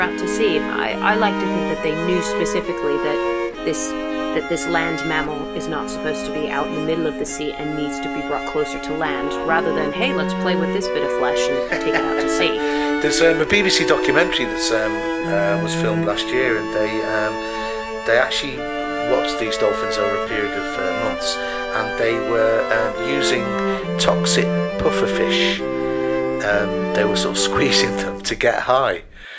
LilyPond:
<<
  \new Staff \with { instrumentName = "violin" } { \time 4/4 \tempo 4 = 68 gis'4 dis''2 cis''4 | dis''4 f''4 dis''2~ | dis''16 f''2 cis''4.~ cis''16~ | cis''16 d''4 e''4 fis''4 a''8.~ |
a''16 gis''2 a''4.~ a''16~ | a''4 f''4 e''4 f''4 | g''4 e''4 f''8 e''8 d''4~ | d''4 c''4 d''4 b'4 | }
  \new Staff \with { instrumentName = "violin" } { \time 4/4 dis'4 ais'4 b'4 ais'4 | gis'1~ | gis'2~ gis'16 fis'4 ais'8.~ | ais'16 b'4 a'2 b'8.~ |
b'2~ b'16 cis''4.~ cis''16~ | cis''4 d''4 cis''4 d''4~ | d''4 c''2. | b'4 g'4 a'4 g'4 | }
  \new Staff \with { instrumentName = "viola" } { \time 4/4 b4 dis'4 gis'4 f'4 | dis'4 cis'4 c'2~ | c'16 cis'2. fis'8.~ | fis'4~ fis'16 e'4 d'8 e'8 fis'8.~ |
fis'16 e'2.~ e'8. | a'1 | g'2 f'8 g'8 a'4 | g'8 f'8 e'4 d'2 | }
  \new Staff \with { instrumentName = "cello" } { \time 4/4 gis4 g4 gis4 ais4 | c'4 cis'4 gis2~ | gis16 cis'2 ais8 gis8 fis8.~ | fis16 b4 cis'4 d'4 dis'8.~ |
dis'16 e'4 e4 a4.~ a16~ | a4 d'4 a4 d'8 c'8 | b4 c'8 b8 a8 g8 f4 | g4 c4 fis4 g4 | }
>>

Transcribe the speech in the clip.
out to sea. I, I like to think that they knew specifically that this that this land mammal is not supposed to be out in the middle of the sea and needs to be brought closer to land, rather than hey, let's play with this bit of flesh and take it out to sea. There's um, a BBC documentary that um, uh, was filmed last year, and they um, they actually watched these dolphins over a period of uh, months, and they were um, using toxic pufferfish. Um, they were sort of squeezing them to get high.